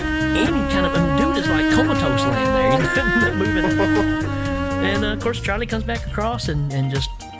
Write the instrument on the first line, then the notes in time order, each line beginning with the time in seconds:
cello
0.00 D#4
0.48 C#4
1.41 D#4
1.86 C#4
2.33 C4
2.83 F4
3.30 D#4
4.25 C#4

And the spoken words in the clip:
any kind of I mean, dude is like comatose laying there, he's not, not moving at all. And uh, of course, Charlie comes back across and and just